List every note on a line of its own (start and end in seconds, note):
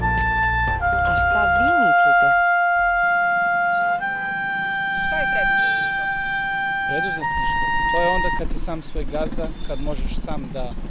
0.00 0.80 A5
0.80 3.99 F5
3.99 7.19 G5
7.20 8.39 A#5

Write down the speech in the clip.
A šta vi mislite? Šta je preduzetništvo? Preduzetništvo, to je onda kad si sam svoj gazda, kad možeš sam da